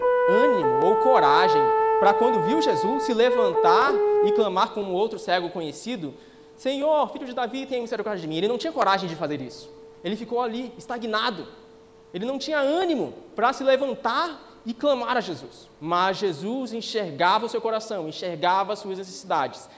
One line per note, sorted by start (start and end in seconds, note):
0.00 0.62 B4
0.62 3.20 A4
3.23 3.53 B4
3.53 3.85 A4
3.87 4.49 G#4
4.49 16.11 A4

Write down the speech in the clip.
ânimo ou coragem para, quando viu Jesus, se levantar e clamar como outro cego conhecido: Senhor, filho de Davi, tenha misericórdia de mim. Ele não tinha coragem de fazer isso. Ele ficou ali, estagnado. Ele não tinha ânimo para se levantar e clamar a Jesus. Mas Jesus enxergava o seu coração, enxergava as suas necessidades.